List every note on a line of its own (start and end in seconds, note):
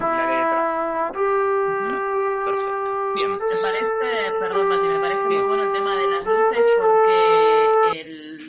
0.00 1.13 E4
1.14 3.40 G4
3.40 4.52 A4
4.52 6.22 G4
6.25 6.54 A4
6.54 6.82 A#4
6.82 7.93 A4